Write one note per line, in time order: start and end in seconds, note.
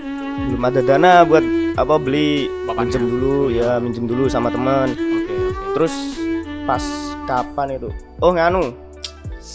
0.00 0.58 C#4
0.60 1.17 F#4
1.17 1.75 E4
1.75 4.08 F#4
4.11 4.96 D4
4.96 5.25 E4
5.25 5.53 F#4
5.53 5.82 G4
5.83 6.12 C#4
6.16 6.44 E4
6.44 7.61 D4